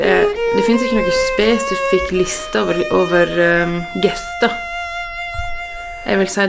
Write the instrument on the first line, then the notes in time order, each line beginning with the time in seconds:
violin
0.01 G#4
0.35 A#4
0.71 C5
1.40 C#5
2.13 D#5
3.55 F5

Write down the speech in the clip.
er Det fins ikke noen spesifikk liste over, over um, gester. Jeg vil si